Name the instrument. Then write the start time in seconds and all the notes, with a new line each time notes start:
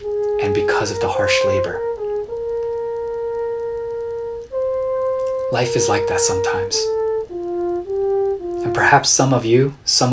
horn
0.00 G#4
0.85 A#4
1.12 C5
1.70 A#4
1.97 G#4
2.28 A#4
4.50 C5
5.62 A#4
6.71 A4
7.29 F4
7.85 G4
8.39 F4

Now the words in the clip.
and because of the harsh labor. Life is like that sometimes. And perhaps some of you, some